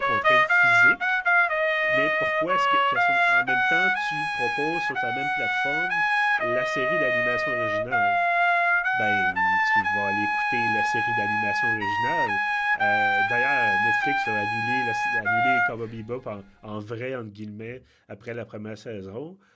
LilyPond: \new Staff \with { instrumentName = "trumpet" } { \time 4/4 \tempo 4 = 122 cis''8 dis''8 f''4 fis''8 f''8 dis''4~ | dis''4 cis''4 f''4 fis''4 | gis''2 fis''2 | gis''4 dis''2. |
f''2 fis''4 a''4 | gis''1 | ais''4 gis''4 g''4 gis''4~ | gis''8 g''8 gis''2 f''4 | }